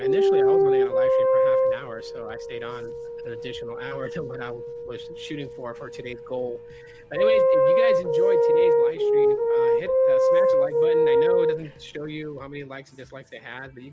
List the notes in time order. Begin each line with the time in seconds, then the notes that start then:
0.00 G4
0.89 C5
1.78 A#4
7.14 C5
8.04 A#4
8.96 G#4
9.37 A#4
9.85 C5
10.71 A#4